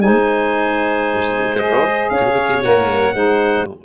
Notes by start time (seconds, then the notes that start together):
0.00 G#3 D#4 C5 G#5
1.57 G#4 D#5
2.09 C#4 C#5 F5
2.62 A#3 A#4 F#5
3.13 G#3 D#4 C5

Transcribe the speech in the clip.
va. Pues es de terror, creo que tiene... Bueno,